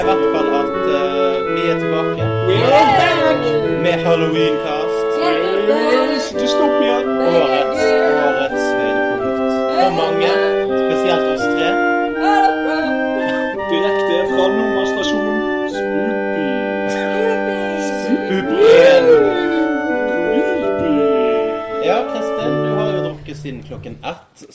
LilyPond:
<<
  \new Staff \with { instrumentName = "clarinet" } { \time 4/4 \tempo 4 = 83 a'2 b'4 cis''4~ | cis''4 b'4 cis''2~ | cis''8. d''4 e''4 fis''4 g''16~ | g''8. e''4 d''4 dis''4 f''16~ |
f''8. g''4. a''8 ais''4 a''16~ | a''4.~ a''16 g''2~ g''16~ | g''2~ g''8 fis''4.~ | fis''8 e''2 d''4. | }
  \new Staff \with { instrumentName = "clarinet" } { \time 4/4 e'4 fis'8 a'4 gis'8 a'4~ | a'4. gis'8 a'2~ | a'8. g'2 a'4 g'16~ | g'4.~ g'16 b'4 c''4 ais'16~ |
ais'4.~ ais'16 c''4 d''4 dis''16~ | dis''8. d''4 b'2~ b'16~ | b'4. a'2 b'8~ | b'4 a'2. | }
  \new Staff \with { instrumentName = "horn" } { \time 4/4 cis'2 e'2~ | e'1~ | e'8. d'4 c'2 d'16~ | d'8. c'4 g'2 f'16~ |
f'8. dis'2 g'4~ g'16~ | g'8. fis'4 d'2~ d'16~ | d'4. e'4 d'4.~ | d'2 cis'4 fis'4 | }
  \new Staff \with { instrumentName = "tuba" } { \time 4/4 a8 gis8 fis4 e4 a,8 b,8 | cis8 d8 e4 a2~ | a8. b4 c'4 a4 b16~ | b8. c'4 g4 c'4 d'16~ |
d'8. dis'4 c'4 g4 c'16~ | c'8. d'4 g2~ g16~ | g4. cis'4 d'8 cis'8 b8 | a8 g8 a2 d4 | }
>>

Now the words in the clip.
i hvert fall at uh, vi er tilbake We are back! med Halloween-cast. Yes, Dystopia. Årets, årets høydepunkt for mange. Spesielt oss tre. Direkte fra nummerstasjon Spoopy. Creepy. Ja, Kristin, du har jo drukket siden klokken ett,